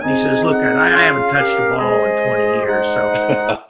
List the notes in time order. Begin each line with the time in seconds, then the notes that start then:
0.00 C4 D#4 G#4 G#5
0.50 F#5
0.91 C#4 F4 F5
1.36 G4 A#4
1.78 G#3 G#4 C5 D#5
2.67 D#4 F#5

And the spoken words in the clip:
and he says, "Look, I, I haven't touched a ball in 20 years, so let,